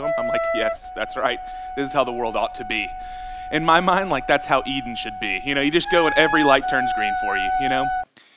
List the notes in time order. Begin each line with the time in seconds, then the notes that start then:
0.00 E5
0.73 F#5
5.83 G#5
6.60 F#5